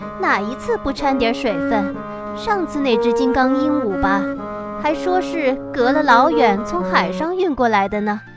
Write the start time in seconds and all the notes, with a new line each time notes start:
0.00 G#3
0.97 C#3
1.45 C#4
1.93 G#3
2.89 A#3
3.39 C4
3.88 C#4
4.37 G#3
4.85 C#3
5.78 C#4
6.07 C4
6.30 A#3
6.54 G#3
6.78 F#3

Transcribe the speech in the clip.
哪一次不掺点水分？上次那只金刚鹦鹉吧，还说是隔了老远从海上运过来的呢，